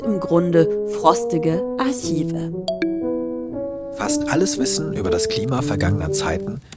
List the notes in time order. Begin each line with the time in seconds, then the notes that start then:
0.00 C#4
0.51 G#3
1.01 A#3
1.51 B3
2.03 E3
2.51 F#3
3.01 B3
3.52 C#4
4.05 D4
4.55 G3
5.03 A3
5.56 D3
6.06 G3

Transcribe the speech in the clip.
im Grunde frostige Archive. Fast alles Wissen über das Klima vergangener Zeiten